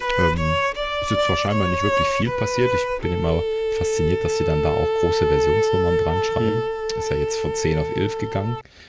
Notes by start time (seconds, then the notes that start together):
0.00 B4
0.36 C#5
0.75 D5
1.49 C#5
2.25 B4
3.02 A4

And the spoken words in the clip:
Ähm, ist jetzt zwar scheinbar nicht wirklich viel passiert. Ich bin immer fasziniert, dass sie dann da auch große Versionsnummern dran schreiben. Ist ja jetzt von 10 auf 11 gegangen.